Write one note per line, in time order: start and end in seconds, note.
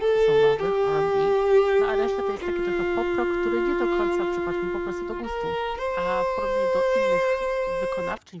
0.00 0.59 A4
0.59 2.37 G4
2.41 5.23 F4
5.23 5.78 A#4
5.78 8.16 C5